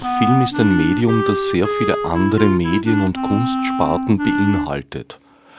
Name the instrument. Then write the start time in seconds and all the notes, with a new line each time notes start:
clarinet
0.01 B3
0.51 D4
1.05 G4
1.61 G#4
2.11 E4
2.34 F4
2.61 E4
2.83 D4
3.13 C4
4.15 D4